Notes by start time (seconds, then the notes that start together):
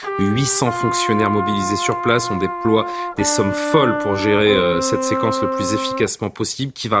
0.03 G4
0.64 F4
3.17 D4
4.46 C4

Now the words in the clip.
800 fonctionnaires mobilisés sur place. On déploie des sommes folles pour gérer cette séquence le plus efficacement possible qui va